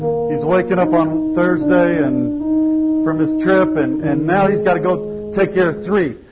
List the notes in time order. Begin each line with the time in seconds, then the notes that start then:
0.00 A#3
0.80 D#4
1.60 D4
2.40 D#4
4.00 D#3
4.40 G#3